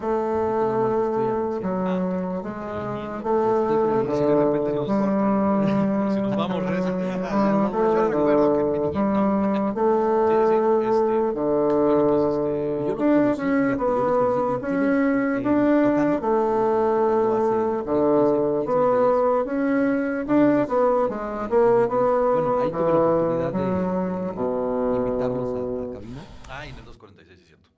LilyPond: \new Staff \with { instrumentName = "bassoon" } { \time 4/4 \tempo 4 = 74 a2 fis4 gis4 | a4 d4 g2 | fis4 g8 a8 d4 g4 | a2 d2 |
d'8 cis'8 b4 cis'4 d'4 | a2 d4 b4 | cis'4 d'8 b8 gis8 ais8 b4 | e4 fis4 b,2 | }